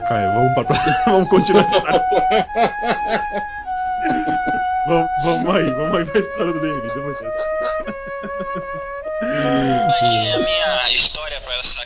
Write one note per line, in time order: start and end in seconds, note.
0.00 0.60 F5
0.62 1.22 F#5
1.23 1.83 G#5
1.84 2.44 F#5
2.46 3.63 G#5
3.63 5.43 F#5
5.43 6.03 D#5
6.05 7.22 C#5
7.22 7.82 D#5
7.83 9.02 C#5
9.02 9.62 D#5
9.66 10.23 F5
10.23 10.83 D#5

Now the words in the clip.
Caio, vamos pra vamos continuar a história. vamos, vamos aí, vamos aí pra história do Deli, depois dessa. Aqui a minha história para essa